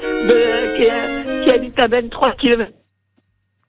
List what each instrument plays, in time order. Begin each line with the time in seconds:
0.00 tuba D#4, viola F#4, clarinet A#4, violin F#5
0.21 viola F4
0.41 tuba A3, viola D#4, clarinet C5
0.83 tuba A#3, viola C#4, clarinet C#5, violin F5
1.23 tuba C4, viola D#4, clarinet C5, violin D#5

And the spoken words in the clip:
de, qui, qui habite à 23 km.